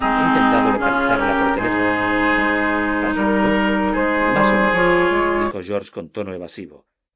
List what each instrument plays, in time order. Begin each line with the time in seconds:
0.00 bassoon G#3, clarinet C4, oboe D#4, flute G#4
0.77 bassoon C#3, clarinet C#4, oboe F4
1.19 oboe G4, flute A#4
1.57 bassoon G#2, clarinet D#4, oboe G#4, flute C5
2.36 bassoon G#3
3.15 bassoon G3, oboe A#4, flute A#4
3.91 bassoon G#3, oboe G#4, flute C5
4.34 bassoon G3
4.72 bassoon F3, clarinet F4, flute C#5
5.10 bassoon G#3